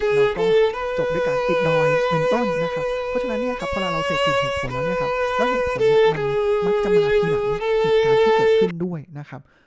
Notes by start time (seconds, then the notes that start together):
0.00 G#4
0.37 A4
0.73 B4
3.59 C#5
4.70 B4
5.78 A4
6.15 G#4
7.60 A4